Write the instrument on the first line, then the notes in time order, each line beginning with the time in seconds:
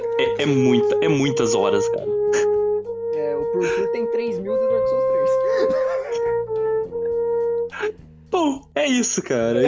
horn
0.00 A#4
0.37 G#4
1.23 A#4
2.01 G#4
2.85 A#4
4.45 C5
6.07 A#4
6.47 A4
6.91 A#4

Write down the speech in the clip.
é, é muita, é muitas horas, cara. É, o Pursuit tem 3 mil de Dark Souls 3. Bom, é isso, cara.